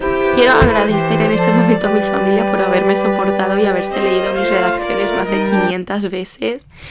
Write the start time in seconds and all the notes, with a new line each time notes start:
0.00 C4 E4 G4 C5
0.22 B3
0.44 A3 A4
0.68 B4
0.88 E3 G4 C5
1.32 F3 A4 D5
1.80 G3 G4 B4
3.89 C4 C5 D#5
4.12 A#3
4.35 A3 F4 F5
4.78 A#3 A#4 D5
5.03 A3
5.24 G3 D#4 D#5
5.49 D4 G5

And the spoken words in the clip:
Quiero agradecer en este momento a mi familia por haberme soportado y haberse leído mis redacciones más de 500 veces,